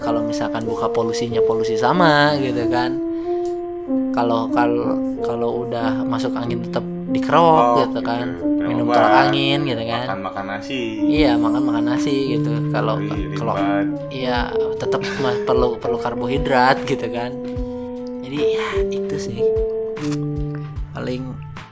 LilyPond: \new Staff \with { instrumentName = "tuba" } { \time 4/4 \tempo 4 = 93 d'4 ais4 a4 d'4 | e'4 f'4 c'4 d'8 c'8 | ais4 c'4 f4 c'4~ | c'4 d'4 e'4 cis'4~ |
cis'4 d'2 d4~ | d4 d'8 cis'8 b8 a8 g8 gis8 | a8 ais8 b2.~ | b8 a8 g4 a4 d4 | }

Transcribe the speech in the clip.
Kalau misalkan buka polusinya polusi sama gitu kan. Kalau kalau kalau udah masuk angin tetap dikerok Oh, gitu kan. Minum obat, tolak angin gitu kan. makan makan nasi. Iya makan makan nasi gitu. Kalau kalau iya tetap perlu perlu karbohidrat gitu kan. Jadi ya itu sih. Paling